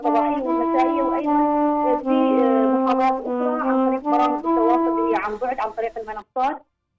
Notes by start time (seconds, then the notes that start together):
0.00 D4
0.41 E4
1.21 D4
2.01 C4
3.22 B3
3.60 C4
4.01 D4
4.41 E4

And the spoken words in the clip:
الصباحية والمسائية وأيضا في محاضرات أخرى عن طريق برامج التواصل اللي هي عن بعد عن طريق المنصات.